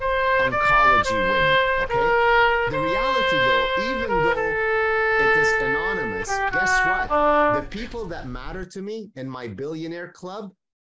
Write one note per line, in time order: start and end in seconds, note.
0.00 0.51 C5
0.51 1.04 D5
1.04 1.86 C5
1.89 2.70 A#4
2.72 4.08 C5
4.08 4.35 A#4
4.35 6.26 A4
6.27 6.51 G4
6.51 7.05 F#4
7.09 7.63 D4